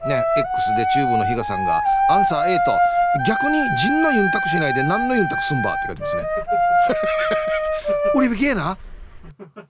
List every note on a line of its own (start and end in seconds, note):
0.00 0.43 E5
0.43 1.36 F#5
1.38 1.84 G#5
1.84 2.29 G5
2.29 3.17 F5
3.17 5.94 G5
6.00 6.20 D5
6.20 6.43 D#5
6.46 6.89 F5
6.89 7.81 D#5
7.83 8.29 D5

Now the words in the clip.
ね X でチューブの比嘉さんがアンサー A と 逆に人のユンタクしないで何のユンタクすんばって書いてますね。売り引けえな？